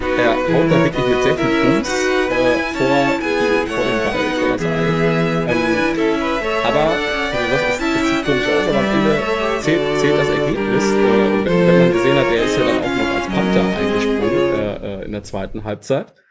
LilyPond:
<<
  \new Staff \with { instrumentName = "violin" } { \time 4/4 \tempo 4 = 131 b'4. cis''8 dis''4 e''4 | fis''4 gis''4 a''4 gis''4 | fis''2 e''2 | gis''4 e''2 fis''4 |
g''4 a''8 g''8 fis''4 e''4~ | e''4 d''2 ais'4~ | ais'4 c''4 cis''4 dis''4 | f''4 dis''2 cis''4 | }
  \new Staff \with { instrumentName = "violin" } { \time 4/4 fis'4 gis'8 ais'8 b'4 ais'4 | b'2 cis''4 gis'4 | cis''4 b'8 fis'8 gis'2 | b'4 a'8 b'8 cis''4 d''4~ |
d''4 e''4 d''2 | cis''4 a'2 g'4~ | g'4 a'4 ais'4 gis'8 fis'8 | f'4 ais'4 gis'2 | }
  \new Staff \with { instrumentName = "viola" } { \time 4/4 dis'4 e'4 fis'4 e'4 | fis'4 e'2.~ | e'4 dis'4 b2 | e'2 a'2 |
b'4 e'4 fis'8 a'8 b'8 e'16 b'16 | a'8 g'8 fis'2 d'4~ | d'4 f'2 dis'4 | cis'2 c'4 f'4 | }
  \new Staff \with { instrumentName = "cello" } { \time 4/4 b4 e4 b4 cis'4 | dis'4 e'4 cis'4 b4 | a4 b4 e2 | e'8 d'8 cis'4 a4 d'8 cis'8 |
b4 cis'4 d'4 g4 | a4 d2 g4~ | g4 f4 ais4 c'4 | cis'4 fis4 gis4 cis4 | }
>>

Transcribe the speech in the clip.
er haut da wirklich mit sehr viel Bums äh, vor, die, vor den Ball, vor das Ei. Ähm, aber, wie du sagst, es, es, sieht komisch aus, aber am Ende zählt, zählt das Ergebnis. Äh, und, und, wenn man gesehen hat, er ist ja dann auch noch als Panther eingesprungen äh, äh in der zweiten Halbzeit,